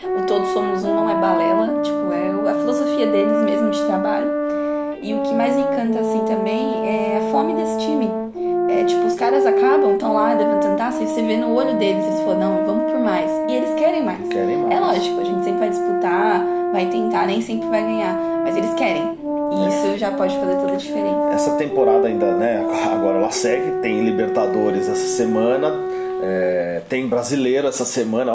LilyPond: \new Staff \with { instrumentName = "horn" } { \time 4/4 \tempo 4 = 72 fis'4 e'4 d'2~ | d'2 cis'4 a4~ | a2 f'4 g'4 | d'4 dis'2.~ |
dis'4 f'2.~ | f'4 e'2 d'4 | cis'4 d'4 g'8 f'8 e'4 | fis'1 | }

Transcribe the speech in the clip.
O todos somos um não é balela, tipo, é a filosofia deles mesmo de trabalho. E o que mais encanta, assim, também é a fome desse time. É, tipo, os caras acabam, estão lá levantando taça e você vê no olho deles, eles falam, não, vamos por mais. E eles querem mais. Querem mais. É lógico, a gente sempre vai disputar, vai tentar, nem sempre vai ganhar. Mas eles querem. E É. isso já pode fazer toda a diferença. Essa temporada ainda, né? Agora ela segue, tem Libertadores essa semana, é, tem Brasileiro essa semana.